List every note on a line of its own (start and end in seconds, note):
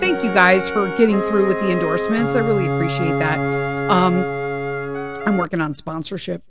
0.00 1.11 F#3
0.00 1.06 C#4
0.00 1.09 A#4
0.00 1.09 F#5
1.06 2.18 G#3
1.06 2.15 C4
1.06 5.45 G#4
1.06 2.17 D#5
2.17 5.45 C#3
2.17 5.45 C#4
2.17 4.90 F5
4.93 5.20 F#5
5.20 5.45 F5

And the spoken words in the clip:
Thank you guys for getting through with the endorsements. I really appreciate that. Um, I'm working on sponsorship.